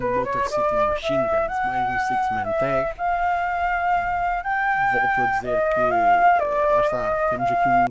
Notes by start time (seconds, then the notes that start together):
0.00 B4
0.24 C#5
0.50 D5
1.02 E5
1.48 F#5
2.43 E5
2.97 F5
4.43 G5
5.43 D#5
5.90 F5
6.39 D5
6.88 D#5
7.38 F5